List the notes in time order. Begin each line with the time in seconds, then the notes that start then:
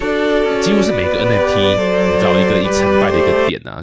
0.00 D4 F#4 A4 D5
0.44 C#4
0.89 B3 B4
1.31 G4
1.75 F#3 A4 C5
2.62 G3 G4 B4
3.07 A3 C5